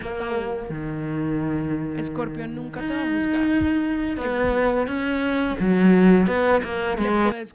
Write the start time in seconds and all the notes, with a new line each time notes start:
0.02 A#3
0.69 D#3
2.78 D#4
4.17 B3
4.87 C#4
5.59 F#3
6.26 B3
6.63 A#3
6.97 G#3